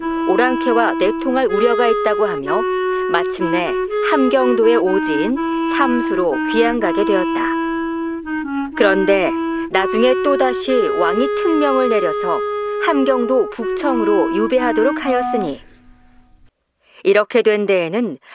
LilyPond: \new Staff \with { instrumentName = "clarinet" } { \time 4/4 \tempo 4 = 124 e'2. gis'4~ | gis'4 fis'2 e'8 fis'8 | gis'4 fis'8 e'8 dis'4 e'4~ | e'4 dis'4 e'2~ |
e'4 dis'8 cis'8 dis'4 e'4 | fis'2 gis'2~ | gis'1 | fis'8 e'4. dis'4 b4 | }